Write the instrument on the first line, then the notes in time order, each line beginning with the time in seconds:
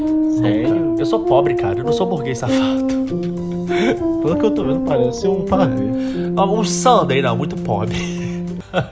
tuba
0.00 D#4
0.63 E4
1.23 F4
1.83 A#3
2.46 C4
3.10 F3
3.68 F4
3.99 E4
4.30 D4
4.63 C4
4.93 A#3
5.21 G3
5.52 C4
6.13 F3